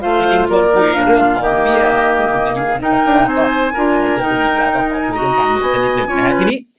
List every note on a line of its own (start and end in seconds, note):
0.00 0.49 A3
0.00 0.70 F4
0.00 0.48 C5
0.00 0.47 F5
0.49 0.95 A#3
0.49 1.19 A#4
0.49 0.93 D5
0.72 0.92 D#4
0.92 1.40 A#2
0.92 1.39 D4
0.92 1.40 F5
1.19 1.42 F4
1.40 2.79 D#3
1.40 2.78 A#3
1.40 2.55 G4
1.40 2.56 D#5
2.55 2.78 G#4
2.55 2.80 F5
2.78 3.71 D#4
2.78 3.03 D#4
2.78 3.28 A#4
2.78 3.28 G5
3.06 3.26 D4
3.26 3.72 C4
3.26 3.73 C5
3.26 4.19 G#5
3.73 4.20 D4
3.73 4.19 F4
3.73 5.13 A#4
4.19 5.12 D#4
4.19 5.60 D#4
4.19 4.89 G5
4.91 5.11 G#5
5.11 6.07 F#4
5.11 6.07 D#5
5.11 5.58 A#5
5.61 6.07 B3
5.61 6.50 G#5
6.07 6.50 C#4
6.07 6.50 F4
6.07 6.29 C#5
6.29 6.50 B4